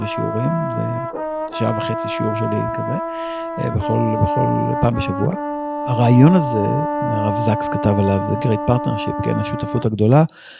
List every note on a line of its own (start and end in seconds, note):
0.00 1.14 E4
1.15 1.51 D#4
1.51 3.78 E4
3.79 4.91 D4
4.91 5.29 C#4
5.30 9.86 D4